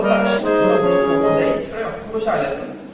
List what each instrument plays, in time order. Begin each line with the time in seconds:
0.00 bassoon G3, horn A#3, clarinet A#4 D#5
0.22 clarinet C#5
0.38 bassoon G#3, horn D#4, clarinet G#4 C5
0.61 bassoon F#3
0.81 bassoon F3, horn C#4, clarinet C#5
1.01 bassoon C#3
1.20 bassoon G#2, clarinet D#5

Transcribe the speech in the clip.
at det er skikkelig vanskelig å gå på date fra jakten på kjærligheten.